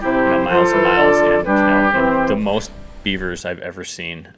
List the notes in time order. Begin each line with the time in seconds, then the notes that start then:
0.00 C3 E4 G4 C5
0.49 F3 F4 A4
0.70 E3
0.95 D3 D5
1.44 G3 D4 G4 B4
1.91 E3 C4 C5